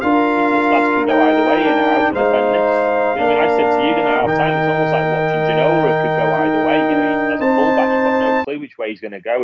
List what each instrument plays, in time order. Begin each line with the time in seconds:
0.00 tuba D4, trombone F4, horn A#4, trumpet F5
1.07 tuba D#4, trombone D#4, trumpet G5
1.63 trombone D4
2.12 tuba G#3, trombone D#4, horn C5, trumpet F5
3.16 tuba A#3, trombone D4, horn A#4
4.24 tuba D#3, trombone D#4, trumpet G5
6.34 tuba D#4
6.87 tuba D4
7.39 tuba C4, horn C5, trumpet A5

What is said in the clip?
Jesus, this lads can go either way, you know. How do you defend this? You know, I mean, I said to you, didn't I, half time? It's almost like watching Ginola. It could go either way. You know, as a fullback, you've got no clue which way he's going to go,